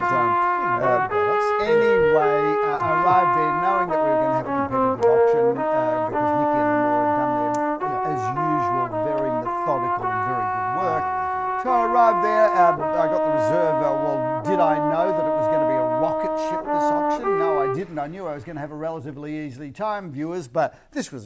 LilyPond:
\new Staff \with { instrumentName = "trombone" } { \time 4/4 \tempo 4 = 108 f'4. fis'8 gis'4 ais'4 | gis'4 f'2 dis'4 | cis'8 c'8 ais4 dis'4 d'4~ | d'2 fis'4 f'4 |
dis'4 f'4 fis'2~ | fis'4 f'2 dis'4~ | dis'2 d'4 dis'4~ | dis'2 d'4 g'4 | }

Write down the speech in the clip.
the Phil. time. Getting worried Uh, about us. Yeah. Anyway, uh, I arrived there knowing that we were going to have a competitive auction uh, because Nikki and Lamore had done their, uh, Yep. as usual, very methodical and very good work. Oh, yeah, very good. So I arrived there. Uh, I got the reserve. Uh, well, did I know that it was going to be a rocket ship this auction? No, I didn't. I knew I was going to have a relatively easy time, viewers, but this was